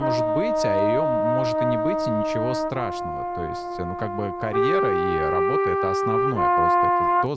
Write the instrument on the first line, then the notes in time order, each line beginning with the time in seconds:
trombone
0.00 D#4
2.72 F4
4.52 G4
6.35 F4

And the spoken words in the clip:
может быть, а ее может и не быть, и ничего страшного. То есть, ну, как бы карьера и работа— это основное. Просто это то,